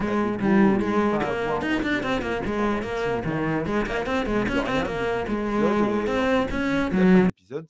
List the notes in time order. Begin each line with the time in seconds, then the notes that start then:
0.00 G#3
0.39 G3
0.79 G#3
1.23 A#3
1.61 D#4
1.82 D4
2.03 C4
2.21 A#3
2.45 G#3
2.82 A#3
3.25 D#3
3.65 G#3
3.86 A#3
4.06 C4
4.25 G#3
4.48 C#4
4.66 C4
4.85 A#3
5.28 G#3
6.06 C4
6.50 C#4
6.91 F#3